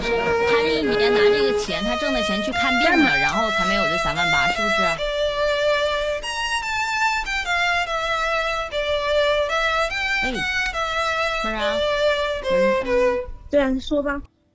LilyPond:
\new Staff \with { instrumentName = "violin" } { \time 4/4 \tempo 4 = 145 ais'2 gis'2 | dis''2 f''4 g''4 | e''2 f''4 e''4 | d''2. ais''4 |
a''4. g''8 f''4 e''4~ | e''4 d''2 e''4 | g''4 fis''4 e''2 | d''2 c''4 b'4 | }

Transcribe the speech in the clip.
是他这一年拿这个钱，他挣的钱去看病了，然后才没有这三万八，是不是？哎，妹儿啊，妹儿啊，对啊，你说吧。